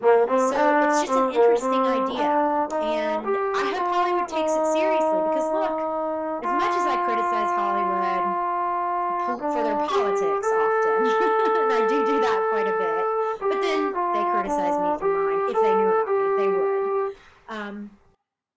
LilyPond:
\new Staff \with { instrumentName = "trombone" } { \time 4/4 \tempo 4 = 112 ais8 c'8 d'4 c'8 ais8 c'4 | d'4 dis'4 g'4 f'4 | dis'1 | f'1~ |
f'4. d'4 g'4 a'8~ | a'1~ | a'4 g'4 f'4 d'4 | g'4 a'4 g'2 | }